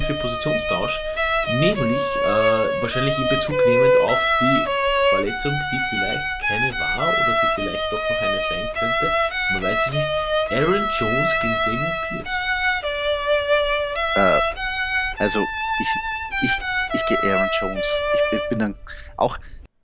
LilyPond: \new Staff \with { instrumentName = "violin" } { \time 4/4 \tempo 4 = 103 dis''2 e''8 dis''8 cis''4~ | cis''4 dis''4 b'4 e''4 | cis''4 fis''2 gis''8 fis''8 | e''4 dis''2 e''4 |
fis''8 e''8 dis''4 e''2~ | e''4 fis''4 d''2 | e''4 fis''4 a''2 | g''8 fis''8 e''4. d''4. | }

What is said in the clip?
für Positionstausch, nämlich äh, wahrscheinlich in Bezug nehmend auf die Verletzung, die vielleicht keine war oder die vielleicht doch noch eine sein könnte. Man weiß es nicht. Aaron Jones gegen Damian Pierce. Äh, also ich, ich ich gehe Aaron Jones. Ich, ich, bin dann auch,